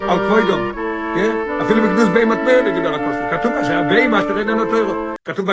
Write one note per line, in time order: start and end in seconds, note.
0.00 0.74 G3
0.00 0.37 G4
0.00 0.73 A#4
0.00 0.71 D5
0.38 0.73 F4
0.71 1.46 A3
0.71 1.44 E4
0.71 5.16 A4
0.71 1.45 C#5
1.44 2.20 B3
1.44 2.19 D4
1.44 2.22 D5
2.20 2.97 C#4
2.20 2.94 E4
2.20 2.96 E5
2.96 4.45 D4
2.96 4.44 D4
2.96 4.04 F5
4.04 4.42 D5
4.44 5.16 A3
4.44 5.16 E4
4.44 5.16 C5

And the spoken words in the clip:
על כבוידום, כן? אפילו בגנוז בהימת מאיר דיבר הכוסוב, כתוב אשר בהימה אשר איננו תוירו, כתוב